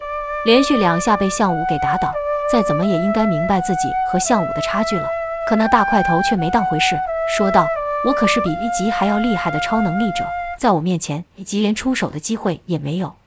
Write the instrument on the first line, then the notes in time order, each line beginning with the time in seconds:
flute
0.00 D5
1.42 F#5
2.13 D5
2.81 E5
3.54 F#5
4.24 E5
5.64 G5
6.36 F#5
7.06 E5
7.75 D5
8.45 F5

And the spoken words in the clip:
连续两下被项武给打倒。再怎么也应该明白自己和项武的差距了，可那大块头却没当回事，说道。我可是比一级还要厉害的超能力者，在我面前，一级连出手的机会也没有。